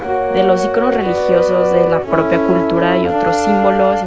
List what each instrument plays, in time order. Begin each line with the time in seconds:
0.00 double bass A#3, saxophone F#4, horn C#5, flute F#5
1.01 double bass B3, horn B4, flute D5
2.02 double bass C#4, saxophone E4, horn A4, flute E5
3.03 double bass D4, saxophone D4, flute F5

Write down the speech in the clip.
de los iconos religiosos de la propia cultura y otros símbolos y